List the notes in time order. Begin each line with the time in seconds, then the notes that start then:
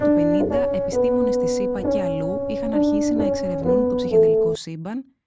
0.00 D4
0.50 C#4
0.92 B3
1.84 C#4
2.72 D4
3.19 C#4
3.65 B3
4.10 A3